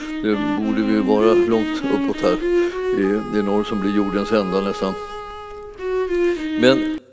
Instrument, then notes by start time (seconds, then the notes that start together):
viola
0.00 D#4
0.32 D4
0.61 C4
1.19 F4
1.51 D#4
1.80 C#4
2.13 D#4
2.40 F4
2.70 F#4
3.02 G#4
5.79 F#4
6.08 F4
6.36 D#4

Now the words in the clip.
det borde vi vara långt uppåt här. Det är norr som blir jordens ända nästan. Men